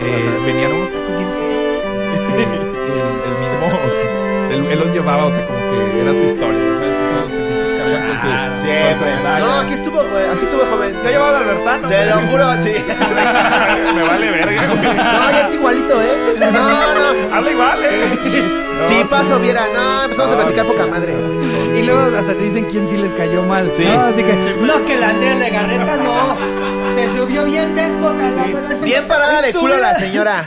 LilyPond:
<<
  \new Staff \with { instrumentName = "violin" } { \time 4/4 \tempo 4 = 66 c''4 d''2 e''4~ | e''4 d''2 e''4 | fis''4 g''2 e''4 | fis''8 g''16 a''16 g''4 fis''4 gis''4~ |
gis''8 fis''8 e''4 gis''4 fis''4 | e''4 dis''4 cis''4 b'4~ | b'4 cis''4 d''4 cis''4 | d''4 b'4 g'2 | }
  \new Staff \with { instrumentName = "violin" } { \time 4/4 g'4. a'8 b'4 c''4~ | c''2 b'8 a'8 g'4 | a'4 b'2 g'4 | c''4 b'2. |
dis''4 gis'4 cis''8 c''8 cis''8 dis''8~ | dis''8 cis''4 c''8 cis''16 a'8. gis'4~ | gis'4 a'2.~ | a'4 g'4 d'2 | }
  \new Staff \with { instrumentName = "viola" } { \time 4/4 e'4 d'4 g'2 | a'2 g'8 f'8 e'8 d'8 | c'4 d'2 e'4~ | e'2 dis'4 e'4 |
dis'4 e'8 dis'8 cis'8 fis'8 e'8 dis'8 | e'8 gis'8 a'8 gis'16 fis'16 e'2~ | e'2 fis'4 e'4 | d'2 b2 | }
  \new Staff \with { instrumentName = "cello" } { \time 4/4 c'4 b4 g4 c'8 b8 | a8 g8 f4 g4 c'8 b8 | a4 g2 c'8 b8 | a4 e4 b4 e'8 dis'8 |
cis'8 c'8 cis'8 b8 a4 ais8 c'8 | cis'4 fis8 gis8 a4 e4~ | e4 a4 d8 fis8 a8 g8 | fis8 d8 g2. | }
>>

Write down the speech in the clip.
eh, venían a unos tacos bien feos, güey, que, que el, el mismo, él, él los llevaba, o sea, como que era su historia, ya sabes que todos los taxistas cargan con su, Claro. con su Siempre. medalla. No, aquí estuvo, güey. Aquí estuvo, joven. Ya llevaba el Albertano, Se lo juro, sí. me vale verga, güey. No, ya es igualito, ¿eh? No, no. Habla igual, eh. No, Tipazo, sí. viera. No, empezamos a platicar poca madre. Son- Y luego hasta te dicen quién sí les cayó mal. Sí. ¿no? Así que, no, que la Andrea Legarreta no. Se subió bien déspota, la Sí. verdad. sí. Bien parada En de tu culo vida- la señora.